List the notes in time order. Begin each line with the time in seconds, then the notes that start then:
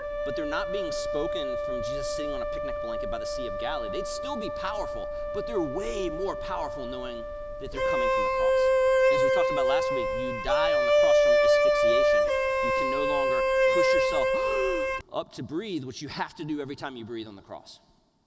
0.00 D5
7.76 C5
10.47 D5
12.27 C5